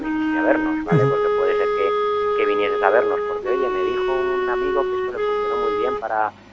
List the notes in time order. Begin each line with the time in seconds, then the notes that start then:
0.00 D#4
0.85 G#4
3.42 F#4
5.14 G#4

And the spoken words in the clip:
viniste a vernos, ¿vale? Porque puede ser que, que vinieses a vernos porque, oye, me dijo un amigo que esto le funcionó muy bien para